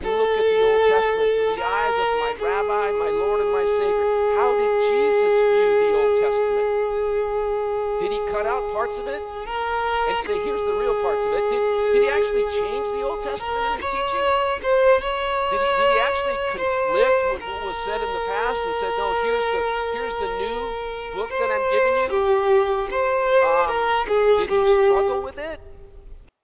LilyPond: \new Staff \with { instrumentName = "violin" } { \time 4/4 \tempo 4 = 76 a'2 ais'4 gis'4~ | gis'1~ | gis'1 | ais'4 gis'2.~ |
gis'4 ais'8 cis''4 c''8 cis''4~ | cis''4 c''4 ais'2~ | ais'2. c''4 | g'4 c''4 ais'8 gis'8 g'4 | }